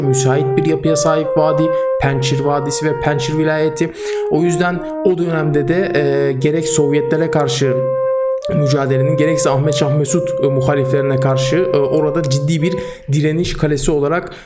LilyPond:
\new Staff \with { instrumentName = "horn" } { \time 4/4 \tempo 4 = 148 g'2 d''4 c''4~ | c''4 ais'2.~ | ais'4.~ ais'16 gis'4 f'4 dis'16~ | dis'8. f'2. ais'16~ |
ais'2~ ais'8. c''4~ c''16~ | c''8. d''4 c''2 d''16~ | d''8. c''2.~ c''16~ | c''2. b'4 | }